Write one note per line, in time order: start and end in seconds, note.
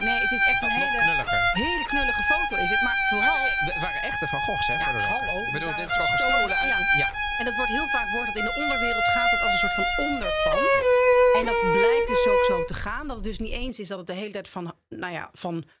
0.00 0.61 G5
0.61 1.23 G#5
1.26 1.55 F5
1.55 1.86 A#5
1.88 2.50 G#5
2.50 3.70 G5
3.70 5.87 G#5
5.89 6.48 F5
6.48 7.10 G5
7.13 8.36 G#5
8.36 10.21 F5
10.23 10.53 D#5
10.53 10.81 C#5
10.81 11.43 B4
11.44 12.06 A#4
12.06 12.68 B4